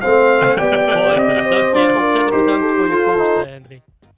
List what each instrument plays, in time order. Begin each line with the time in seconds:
0.00 tuba A3, trombone C4, horn C5, trumpet F5
0.57 tuba B3, trombone G4, horn D5, trumpet G5
1.15 tuba C4, trumpet D#5
1.43 horn C5
1.72 tuba D4, trombone F4, trumpet D5
2.00 horn A#4
2.31 tuba D#4, trombone G4, trumpet C5
2.60 horn A4
2.73 horn G4
2.89 tuba F4, trombone F4, horn A4
3.17 trombone D#4